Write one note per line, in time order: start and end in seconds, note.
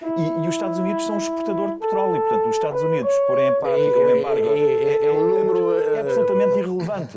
0.01 1.80 E4
1.80 2.71 A4
2.72 3.01 B4
3.01 3.62 C#5
3.64 4.24 B4
4.26 6.05 A4
6.05 6.65 B4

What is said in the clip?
E, e os Estados Unidos são um exportador de petróleo. Portanto, os Estados Unidos porem em prática é, o embargo... É, é, é um número... É, é absolutamente irrelevante.